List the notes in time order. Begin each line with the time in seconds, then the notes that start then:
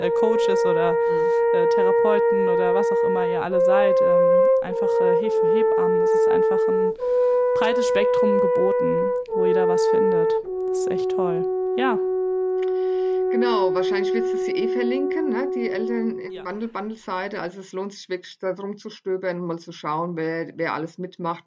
0.00 A#4
3.50 C5
4.68 A#4
5.23 A4
6.98 B4
9.28 A4
10.44 F#4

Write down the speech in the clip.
äh, Coaches oder mhm. äh, Therapeuten oder was auch immer ihr alle seid, ähm, einfach äh, Hefe Hebammen. Es ist einfach ein breites Spektrum geboten, wo jeder was findet. Das ist echt toll. Ja. Genau, wahrscheinlich willst du sie eh verlinken, ne? die Eltern ja. Bundle Bundle Seite. Also es lohnt sich wirklich darum zu stöbern, mal zu schauen, wer, wer alles mitmacht